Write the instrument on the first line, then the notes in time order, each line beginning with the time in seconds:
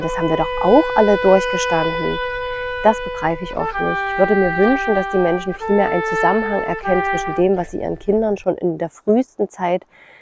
oboe
0.00 B4
3.58 A4
3.73 G4
5.60 A4
6.82 G4